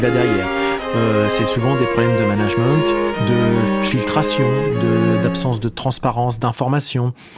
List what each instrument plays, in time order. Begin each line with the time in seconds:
0.00 cello C#4, viola F4, violin G#4 F5
0.41 viola G4, violin A#4
0.78 cello C4, viola G#4, violin C5 D#5
1.57 cello A#3, violin F4 C#5, viola A#4
1.97 violin C5
2.34 viola F4, violin A#4 C#5
2.75 cello G#3
3.13 cello G3, viola D#4, violin D#5
3.54 violin C#5
3.90 cello G#3, violin G#4 C5
4.72 cello F3, viola C#4, violin C#5